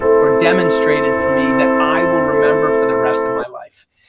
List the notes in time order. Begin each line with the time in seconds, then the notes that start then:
0.00 A3 C4 E4 A4
1.17 C4
2.29 A3